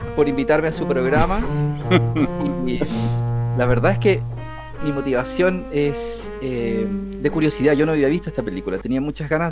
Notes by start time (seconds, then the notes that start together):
0.00 A#3
0.75 F3
1.06 D#3
1.45 D3
1.81 A#2
2.19 F3
2.92 A#2
4.37 D#4
4.77 C#4
5.12 C4
5.83 A#3
6.22 G#3
6.58 G3
7.32 G#3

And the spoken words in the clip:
por invitarme a su programa. y la verdad es que mi motivación es eh, de curiosidad, yo no había visto esta película, tenía muchas ganas